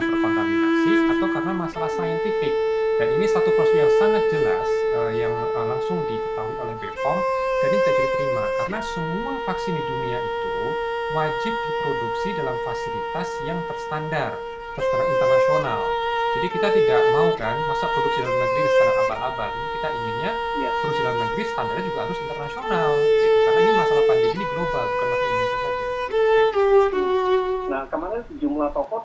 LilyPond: \new Staff \with { instrumentName = "violin" } { \time 4/4 \tempo 4 = 69 e'2 a'2~ | a'1 | c''2 ais'2~ | ais'1~ |
ais'4 c''4 ais'4 a'4 | ais'4 c''4 ais'2~ | ais'2 a'2 | b'2 a'8 g'8 fis'4 | }